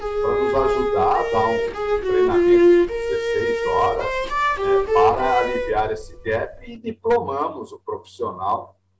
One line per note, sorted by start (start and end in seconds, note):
0.00 1.14 G#4
1.15 1.72 A#4
1.74 2.02 G#4
2.02 2.30 F#4
2.30 2.88 F4
2.89 4.00 A#4
4.00 4.29 C5
4.29 4.57 D5
4.57 4.85 G4
4.87 5.15 A4
5.19 5.76 B4